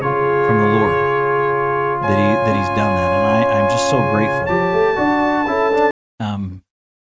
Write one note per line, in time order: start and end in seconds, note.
0.00 2.48 C#3
0.00 4.48 F4
0.00 2.00 G#4
0.00 1.99 C#5
2.01 4.96 C#5
2.01 4.46 G#5
2.50 3.95 C#4
3.95 4.44 C#3
4.46 4.72 F3
4.46 4.95 G4
4.46 5.91 A5
4.72 4.97 A3
4.95 5.46 D4
4.95 5.45 F#4
4.95 5.45 D5
5.46 5.91 C#4
5.46 5.71 E4
5.46 5.91 A4
5.72 5.91 D4